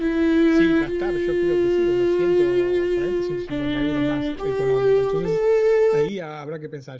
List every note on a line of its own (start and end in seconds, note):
0.00 0.87 E4
0.87 3.48 F4
3.49 4.36 D4
4.38 5.24 G4
5.24 6.09 A4